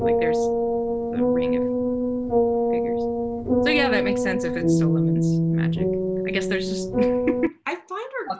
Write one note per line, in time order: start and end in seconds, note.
0.00 1.15 A#3
1.15 2.30 B3
2.30 3.45 A#3
3.48 4.60 B3
4.60 5.76 E3
5.77 6.93 F#3
6.93 7.47 B3